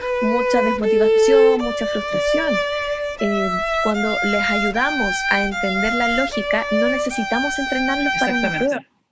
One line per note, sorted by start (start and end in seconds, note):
0.00 0.79 B4
0.83 1.59 A4
1.59 3.17 D5
3.18 3.94 E5
3.94 4.73 F5
4.74 5.51 G5
5.51 6.30 F5
6.31 7.09 D5
7.09 8.67 G5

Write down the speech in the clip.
mucha desmotivación, mucha frustración. Eh, cuando les ayudamos a entender la lógica, no necesitamos entrenarlos para una prueba